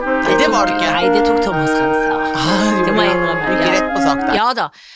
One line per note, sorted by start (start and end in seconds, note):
0.00 0.26 C4
0.00 0.98 D#4
0.00 0.48 G4
0.00 0.52 C5
0.26 0.49 A#3
0.49 0.98 G#3
0.49 1.01 C5
0.49 1.49 F5
0.99 1.48 A#3
0.99 1.48 D4
0.99 2.46 A#4
1.48 2.43 D#3
1.48 2.92 D#4
1.48 2.45 G5
2.43 2.91 G#3
2.43 4.37 G#4
2.43 2.93 C5
2.92 3.42 F3
2.92 3.40 F4
2.92 3.41 C#5
3.41 3.91 C4
3.41 3.89 D#4
3.41 3.88 D#5
3.88 4.14 C#4
3.88 4.37 C#4
3.88 4.12 F5
4.16 4.37 D#4
4.16 4.37 F#5